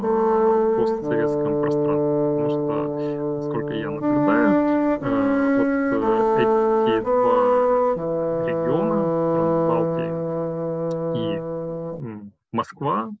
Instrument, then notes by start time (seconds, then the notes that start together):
bassoon
0.00 A3
1.00 D3
4.00 D4
5.00 C#4
6.00 A3
7.03 B3
7.95 E3